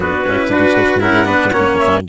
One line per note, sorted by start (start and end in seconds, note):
0.00 0.25 B3
0.00 0.25 D4
0.00 0.49 F#4
0.00 1.02 B4
0.26 0.48 C#4
0.26 0.52 E4
0.48 0.98 D4
0.48 1.00 F#4
0.48 1.01 B4
1.00 1.26 C#4
1.00 1.25 E4
1.00 1.26 A#4
1.00 1.77 F#5
1.25 1.51 B3
1.25 1.50 D4
1.25 1.51 B4
1.52 2.01 A#3
1.52 2.01 C#4
1.52 2.01 C#5
1.78 2.01 E5